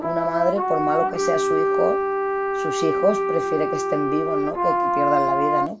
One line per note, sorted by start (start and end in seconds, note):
0.00 0.56 E4
0.56 1.13 F#4
1.14 4.53 G4
4.54 5.67 F4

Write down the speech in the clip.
una madre, por malo que sea su hijo, sus hijos prefiere que estén vivos, ¿no? Que pierdan la vida, ¿no?